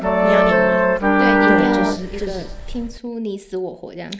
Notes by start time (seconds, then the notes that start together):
0.00 F#3 A3 A4 D5
0.50 C5
0.99 G3 D4 G4 A#4